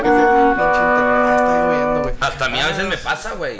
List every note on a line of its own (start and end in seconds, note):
0.00 0.54 A#3
0.00 0.26 D4
0.00 2.13 F#4
0.00 0.54 F#5
0.30 0.54 C#4
0.54 2.10 B3
0.54 2.13 B3
0.54 2.13 D5